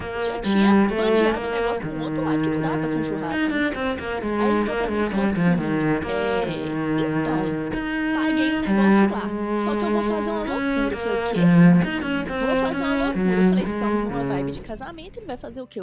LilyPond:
\new Staff \with { instrumentName = "cello" } { \time 4/4 \tempo 4 = 132 ais4 g4 a4 ais4 | dis2.~ dis16 dis'8 d'16~ | d'16 c'8 ais8 gis4 ais8 gis8 g8 f16~ | f16 dis4 ais4 dis4.~ dis16~ |
dis4 dis'2 g4 | gis2. cis'4 | ais4 f4 dis'8 cis'8 c'4 | cis'4 fis4 gis4 cis4 | }